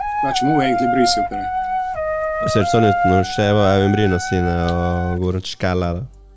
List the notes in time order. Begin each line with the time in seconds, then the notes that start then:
0.00 G#5
0.32 F#5
0.63 F5
1.29 F#5
1.94 D#5
2.60 F5
3.21 F#5